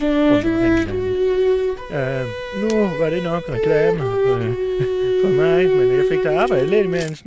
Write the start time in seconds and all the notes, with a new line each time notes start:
0.00 D4
0.42 E4
0.88 F#4
1.76 B4
3.52 A4
3.99 G4
4.40 F#4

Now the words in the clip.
rundt omkring i landet. Uh, nu var det nok reklame uh, for mig, men jeg fik da arbejdet lidt imens.